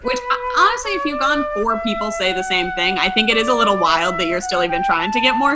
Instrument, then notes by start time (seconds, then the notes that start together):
flute
0.03 B4
0.83 C#5
1.10 D5
1.67 E5
2.22 F#5
3.30 D5
3.84 E5
4.40 F#5
4.68 G5
4.97 A5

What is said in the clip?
Which honestly, if you've gone four people say the same thing, I think it is a little wild that you're still even trying to get more